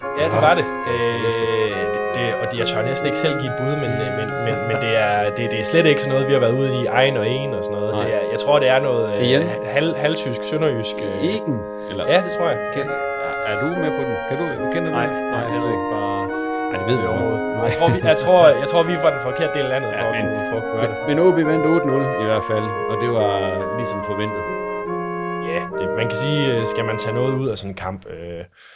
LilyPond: <<
  \new Staff \with { instrumentName = "trumpet" } { \time 4/4 \tempo 4 = 70 cis''2 dis''4 f''4 | fis''4 f''4 dis''2 | gis''1~ | gis''2 dis''4 f''4 |
g''4 gis''4 ais''4 fis''4~ | fis''4 gis''4 f''8 fis''8 gis''4 | fis''4 f''8 dis''8 cis''4 dis''8 cis''8 | c''4 cis''4 ais'4 c''4 | }
  \new Staff \with { instrumentName = "horn" } { \time 4/4 gis'4 ais'4 c''4 cis''4 | dis''4 cis''4 c''2~ | c''1~ | c''2. cis''4~ |
cis''4 dis''4 ais'2 | gis'8 ais'8 c''4 cis''4 dis''4 | cis''4 c''4 ais'2 | gis'2 ais'4. gis'8 | }
  \new Staff \with { instrumentName = "trombone" } { \time 4/4 f'2 fis'4 gis'4~ | gis'1 | dis'1~ | dis'2 gis'2 |
ais'4 gis'4 f'4 fis'8 f'8 | dis'4 gis'2. | cis'8 dis'8 f'2 dis'4~ | dis'4 f'4 dis'2 | }
  \new Staff \with { instrumentName = "tuba" } { \time 4/4 cis'8 c'8 ais4 gis8 fis8 f8 dis8 | cis8 c8 cis4 gis2~ | gis1~ | gis2. cis'4 |
c'8 ais8 c'4 d'4 dis'8 cis'8 | c'8 ais8 gis4 cis'4. c'8 | ais4 a4 ais8 gis8 g4 | gis8 fis8 f4 g4 gis4 | }
>>